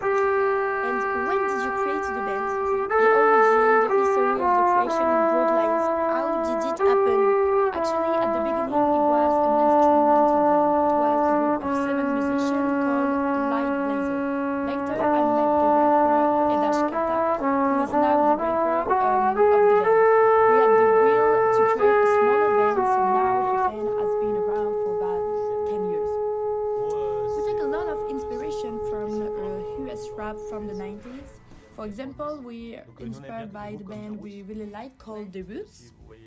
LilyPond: \new Staff \with { instrumentName = "trombone" } { \time 4/4 \tempo 4 = 62 g'2. a'4 | g'8 f'8 e'2 g'4 | e'4 d'2. | cis'2.~ cis'8 d'8~ |
d'4. e'8 cis'8 d'8 e'8 fis'8 | gis'8 a'2 gis'4 fis'8~ | fis'8 gis'2.~ gis'8~ | gis'1 | }